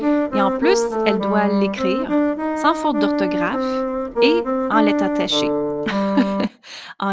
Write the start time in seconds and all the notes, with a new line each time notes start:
0.00 D4
0.30 C4
0.61 A#3
0.89 A3
1.18 G3
1.76 C4
2.07 D4
2.36 D#4
2.92 D4
3.51 C4
4.14 A#3
4.43 C4
4.71 D4
5.29 D3
5.90 G3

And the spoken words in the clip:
Et en plus, elle doit l'écrire sans faute d'orthographe et en lettres attachées. en